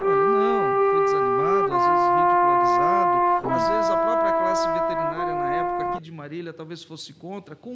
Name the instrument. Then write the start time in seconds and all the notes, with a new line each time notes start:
trombone
0.00 G4
1.70 F4
3.47 E4
5.15 F4